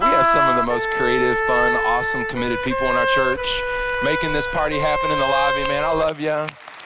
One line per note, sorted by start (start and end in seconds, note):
0.00 0.66 E4
0.69 2.35 A4
2.35 2.69 B4
2.69 3.36 C5
3.36 4.70 B4
4.70 6.05 C5